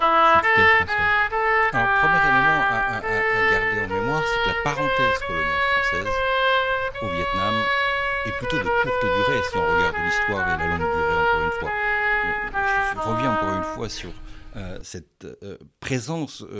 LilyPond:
\new Staff \with { instrumentName = "oboe" } { \time 4/4 \tempo 4 = 139 e'4 a'4 gis'4 a'4 | g'2. a'4~ | a'4 ais'2 c''4 | cis''2 c''2 |
cis''2.~ cis''8 b'8 | ais'8 b'4. ais'4 gis'4 | fis'8 gis'8 ais'2 gis'4~ | gis'4 g'4 dis'2 | }